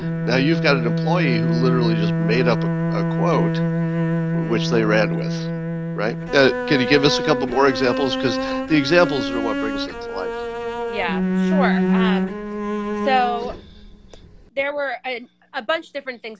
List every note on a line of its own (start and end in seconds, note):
0.00 6.27 E3
6.27 7.47 B3
7.51 8.69 C4
8.69 9.89 C#4
9.89 11.07 A#3
11.07 12.27 F#3
12.28 13.48 G#3